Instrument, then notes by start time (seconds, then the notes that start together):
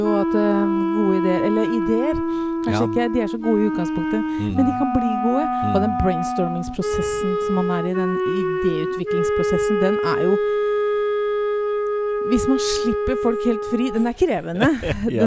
clarinet
0.00 E4
3.39 D#4
4.51 B3
6.78 G#4
7.90 F#4
9.03 G#4